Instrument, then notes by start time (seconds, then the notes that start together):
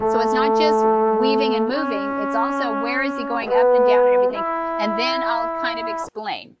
trombone
0.00 A3
1.72 C#4
3.47 B3
4.33 E4